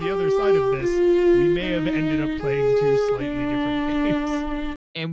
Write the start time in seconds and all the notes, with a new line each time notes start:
0.00 G4
0.80 F4
1.61 D#4
2.39 G#4
3.19 D4